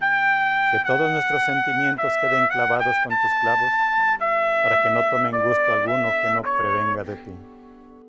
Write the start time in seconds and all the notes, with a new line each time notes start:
0.00 G5
0.84 F#5
1.97 E5
2.50 F#5
2.79 G5
3.09 A5
4.20 E5
5.32 D5
5.86 E5
6.44 C#5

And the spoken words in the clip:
que todos nuestros sentimientos queden clavados con tus clavos para que no tomen gusto alguno que no prevenga de ti.